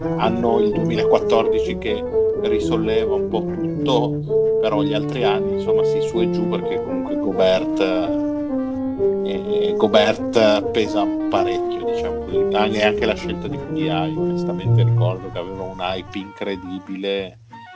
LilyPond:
\new Staff \with { instrumentName = "tuba" } { \time 4/4 \tempo 4 = 127 e8 fis8 gis8 e8 a8 gis8 a8 fis8 | b8 a8 gis8 e8 a8 g8 f8 e8 | d4 a4 d4 g4 | a4 f4 ais8 c'8 d'8 ais8 |
dis'4 d'4 c'4 g4 | gis4 ais8 c'8 d'8 ais8 dis'4 | f'4 ais4 g4 gis8 fis8 | f8 cis8 dis4 f4 ais,4 | }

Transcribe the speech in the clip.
hanno il 2014 che risolleva un po' tutto, però gli altri anni insomma si su e giù perché comunque Gobert e Gobert pesa parecchio, diciamo così. Anche, anche la scelta di Moody onestamente ricordo che aveva un hype incredibile